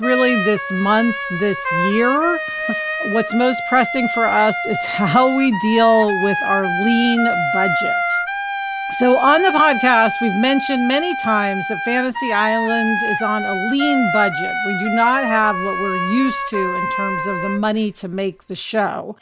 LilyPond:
\new Staff \with { instrumentName = "trumpet" } { \time 4/4 \tempo 4 = 109 dis''4 cis''2 c''8 cis''8 | dis''2 f''2~ | f''2 ais''4 gis''4 | g''4 f''2 g''4~ |
g''1~ | g''2 ais''4 gis''4 | fis''4 f''4 fis''4 f''8 dis''8 | cis''2 c''2 | }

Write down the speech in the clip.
really this month, this year. what's most pressing for us is how we deal with our lean budget. So, on the podcast, we've mentioned many times that Fantasy Island is on a lean budget. We do not have what we're used to in terms of the money to make the show.